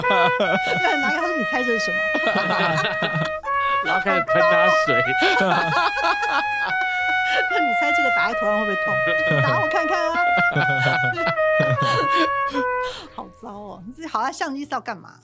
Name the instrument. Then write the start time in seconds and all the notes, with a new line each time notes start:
trumpet
0.02 B4
0.43 F#5
1.20 D#5
3.44 C#5
3.84 F#5
4.06 E5
4.27 D#5
4.86 E5
5.05 F#5
5.49 G#5
6.68 F#5
7.49 F5
8.31 D#5
10.14 F5
10.54 F#5
11.16 E5
11.35 D#5
11.75 C#5
12.53 B4